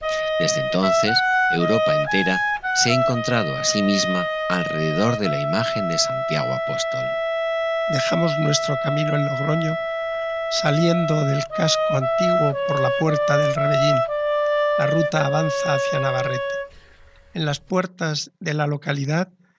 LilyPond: \new Staff \with { instrumentName = "clarinet" } { \time 4/4 \tempo 4 = 115 dis''4. e''8 fis''4 dis''4 | gis''4 fis''8 e''8 dis''2~ | dis''2 e''2~ | e''1~ |
e''1~ | e''2 dis''4 e''4 | cis''4 d''4 e''4 d''4~ | d''4 cis''2. | }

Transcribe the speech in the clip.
Desde entonces, Europa entera se ha encontrado a sí misma alrededor de la imagen de Santiago Apóstol. Dejamos nuestro camino en Logroño saliendo del casco antiguo por la puerta del Rebellín. La ruta avanza hacia Navarrete. En las puertas de la localidad